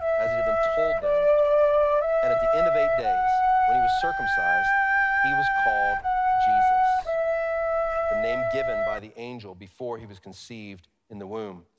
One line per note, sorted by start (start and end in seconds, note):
0.00 1.00 E5
1.01 2.00 D5
2.00 3.00 E5
3.01 4.00 F#5
4.00 6.00 G5
6.01 7.01 F#5
7.05 8.99 E5